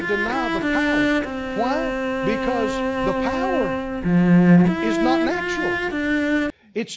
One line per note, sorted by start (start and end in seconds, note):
0.00 0.31 F4
0.33 0.61 E4
0.61 1.23 D4
1.24 4.02 C4
4.03 4.65 F3
4.67 5.29 E4
5.29 5.90 F4
5.90 6.50 D4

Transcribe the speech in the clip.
deny the power. Why? Because the power is not natural. It's